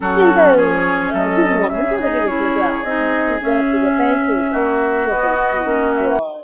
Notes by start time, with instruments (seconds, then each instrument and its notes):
0.00 bassoon F#3, clarinet C#4, oboe F#4, flute A4
0.55 bassoon F3, oboe G#4, flute C#5
1.13 bassoon F#3, oboe A4, flute D#5
1.69 bassoon C#3, oboe G#4, flute E5
2.00 clarinet D#4, flute D#5
2.25 bassoon C#4, clarinet E4, flute C#5
2.83 bassoon C4, clarinet D#4, flute D#5
3.39 clarinet C#4, bassoon C#4, flute E5
4.51 bassoon A#3, oboe F#4
5.08 bassoon B3, clarinet B3, flute D#5
5.63 bassoon A#3, clarinet C#4
5.94 flute E5
6.09 flute F#5